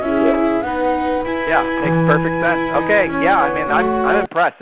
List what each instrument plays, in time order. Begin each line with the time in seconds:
0.00 double bass C#4, viola E4, saxophone G#4, flute E5
0.61 double bass B3, viola D#4, saxophone B4, flute F#5
1.24 viola E4, double bass E4, flute G#5
1.83 double bass E3
2.46 double bass E4
2.75 double bass D#4
3.07 double bass C#4, saxophone C#5
3.37 double bass B3
3.66 double bass A3, viola F#4, flute F#5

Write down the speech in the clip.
yeah. Yeah, makes perfect sense. Okay, yeah, I mean, I'm I'm impressed.